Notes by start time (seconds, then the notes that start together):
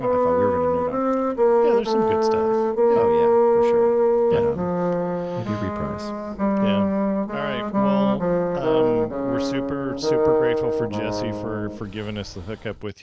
0.00 B3
0.90 C4
1.36 A#3
1.84 A3
2.75 A#3
4.55 F3
5.44 G#3
6.38 G3
7.26 G#3
7.71 G3
8.19 F3
8.61 D#3
9.09 C#3
10.00 D#3
10.89 G#2